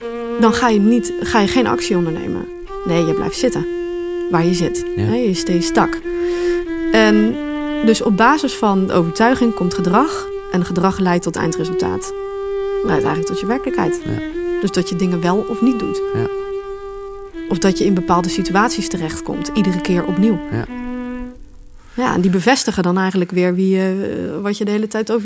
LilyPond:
\new Staff \with { instrumentName = "viola" } { \time 4/4 \tempo 4 = 90 ais4 f'2. | g'4 f'2. | e'4 f'4 e'4 d'4 | g'1~ |
g'4 fis'4 g'2~ | g'8 f'8 dis'8 f'8 g'2~ | g'2 e'2~ | e'4 d'2 b4 | }